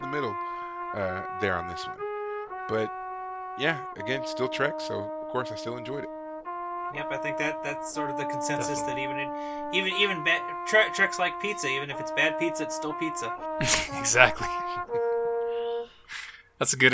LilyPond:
\new Staff \with { instrumentName = "trombone" } { \time 4/4 \tempo 4 = 121 f'2 fis'2 | gis'4 fis'2. | dis'1~ | dis'4 f'4 dis'2 |
d'1 | f'1 | dis'2 f'4 dis'4 | cis'8 dis'8 f'4 ais2 | }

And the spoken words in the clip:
the middle uh, there on this one. But yeah, again, still Trek, so of course I still enjoyed it. Yep, I think that that's sort of the consensus Definitely. that even in, even even bad tre- Trek's like pizza. Even if it's bad pizza, it's still pizza. exactly. that's a good